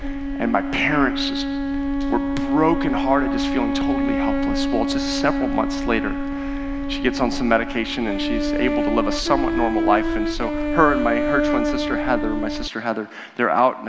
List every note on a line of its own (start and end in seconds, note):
0.00 8.06 C#4
8.06 9.21 D4
9.25 10.37 E4
10.37 12.68 D4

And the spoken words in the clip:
And my parents just were brokenhearted, just feeling totally helpless. Well, just several months later, she gets on some medication and she's able to live a somewhat normal life. And so her and my her twin sister Heather, my sister Heather, they're out in